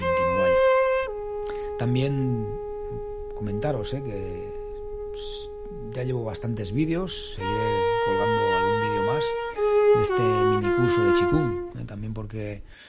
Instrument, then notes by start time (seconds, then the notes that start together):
violin
0.00 C5
1.06 G#4
7.38 A#4
9.54 G#4
10.09 F#4
10.61 F4